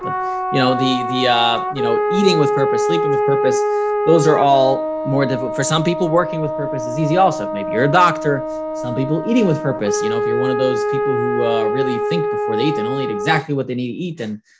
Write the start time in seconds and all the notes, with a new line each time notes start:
0.00 F#4
1.76 G#4
4.45 D#4
9.84 G#4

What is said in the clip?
But you know, the the uh, you know, eating with purpose, sleeping with purpose, those are all more difficult. For some people, working with purpose is easy. Also, maybe you're a doctor. Some people eating with purpose. You know, if you're one of those people who uh, really think before they eat and only eat exactly what they need to eat and